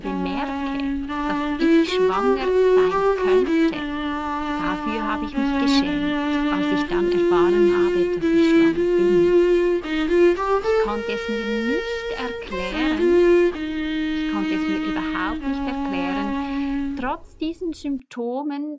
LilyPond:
\new Staff \with { instrumentName = "viola" } { \time 4/4 \tempo 4 = 113 cis'2 d'4 e'8 fis'8 | g'8 fis'4 g'8 fis'8 e'8 d'4~ | d'2 cis'4 d'4~ | d'4 f'2~ f'8 e'8~ |
e'8 f'2 dis'8 f'8 g'8 | a'8 ais'2. c''8 | dis'8 f'4 dis'2~ dis'8~ | dis'4 cis'2. | }